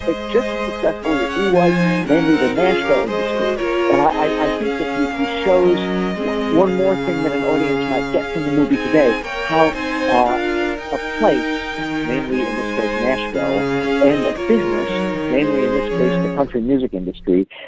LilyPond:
<<
  \new Staff \with { instrumentName = "violin" } { \time 4/4 \tempo 4 = 117 dis''2 f''8 fis''8 gis''4 | fis''4 f''4 dis''4 cis''4 | dis''4 f''2 dis''4~ | dis''4 f''2.~ |
f''4 gis''4 g''4 gis''4 | f''4 g''2. | gis''2 f''4. dis''8 | cis''2 c''4 cis''4 | }
  \new Staff \with { instrumentName = "violin" } { \time 4/4 c''2 cis''4 c''4 | ais'4 gis'8 ais'8 c''4 ais'4 | gis'2 ais'2 | gis'1~ |
gis'2 cis''4 c''4 | ais'1 | c''2 gis'2 | ais'2 gis'2 | }
  \new Staff \with { instrumentName = "viola" } { \time 4/4 gis'2. f'8 dis'8 | cis'8 dis'8 f'8 g'8 gis'8 fis'8 f'4 | dis'4 cis'2. | c'4 cis'2.~ |
cis'4 dis'4 ais'4 dis'4 | f'4 dis'2.~ | dis'2 cis'4. dis'8 | f'4 dis'2 cis'4 | }
  \new Staff \with { instrumentName = "cello" } { \time 4/4 gis2 cis'4 f4 | ais8 c'8 cis'4 gis4 ais4 | c'4 cis'4 ais4 fis4 | gis4 cis2. |
cis'4 c'4 ais4 c'4 | d'4 dis'2 dis4 | gis2 cis4 cis'8 c'8 | ais8 gis8 fis8 dis8 gis4 f4 | }
>>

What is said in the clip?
it just as successfully as he was, namely the Nashville industry. And I, I think that he, he shows one more thing that an audience might get from the movie today how uh, a place, namely in this case Nashville, and a business namely in this case the country music industry,